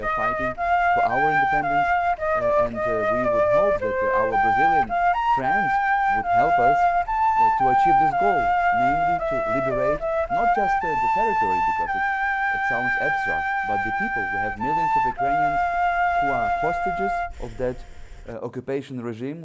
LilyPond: \new Staff \with { instrumentName = "flute" } { \time 4/4 \tempo 4 = 111 dis''4 f''4 g''4 f''4 | dis''8 d''8 dis''4 d''4 c''4 | g''4 f''8 ais''8 g''4. f''8~ | f''4 a''4 g''4 f''4~ |
f''4 e''4 d''8 e''8 f''8 g''8 | a''2 g''2~ | g''2. a''4 | f''1 | }